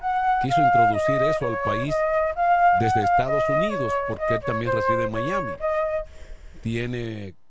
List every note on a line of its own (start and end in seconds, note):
0.00 0.47 F#5
0.48 0.93 F5
0.93 1.39 D#5
1.40 1.86 C#5
1.87 2.34 D#5
2.35 2.80 F5
2.80 3.01 F#5
3.01 3.25 F5
3.25 3.69 D#5
3.69 4.15 C#5
4.17 4.41 D#5
4.41 4.64 C#5
4.65 5.11 C5
5.12 5.58 C#5
5.59 6.06 D#5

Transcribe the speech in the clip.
quiso introducir eso al país desde Estados Unidos, porque él también reside en Miami. Tiene